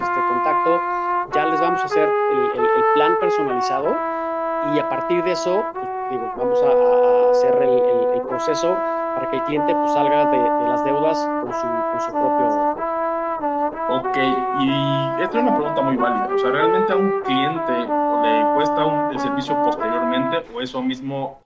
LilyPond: \new Staff \with { instrumentName = "trombone" } { \time 4/4 \tempo 4 = 94 f'2 fis'4 gis'4 | a'4 gis'8 fis'8 e'2~ | e'4 fis'4 b2~ | b4 e'2 d'4~ |
d'2 e'4 d'4 | e'4 d'8 e'8 fis'4 e'4 | d'8 e'8 fis'8 g'8 a'8 g'8 fis'8 e'8 | d'2 cis'8 d'8 e'4 | }